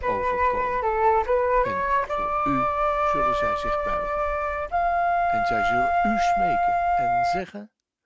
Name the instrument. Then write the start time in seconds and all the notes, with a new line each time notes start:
flute
0.01 B4
0.82 A4
1.26 B4
1.64 C#5
2.08 D5
4.70 F5